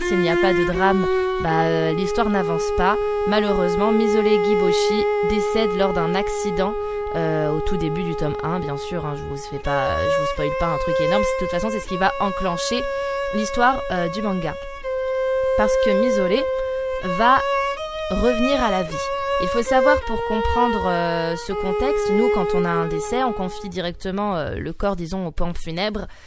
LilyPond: \new Staff \with { instrumentName = "violin" } { \time 4/4 \tempo 4 = 81 f'4 fis'4 gis'2~ | gis'1~ | gis'1~ | gis'4 cis''4 c''2 |
cis''1 | c''2. cis''4 | dis''4. cis''4 c''8 ais'4~ | ais'4 gis'2. | }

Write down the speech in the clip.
S'il n'y a pas de drame, bah euh, l'histoire n'avance pas. Malheureusement, Misole Giboshi décède lors d'un accident euh, au tout début du tome 1, bien sûr. Hein, je vous fais pas, je vous spoil pas un truc énorme. De toute façon, c'est ce qui va enclencher l'histoire du manga. Parce que Misole, va revenir à la vie. Il faut savoir pour comprendre euh, ce contexte, nous quand on a un décès, on confie directement euh, le corps, disons, aux pompes funèbres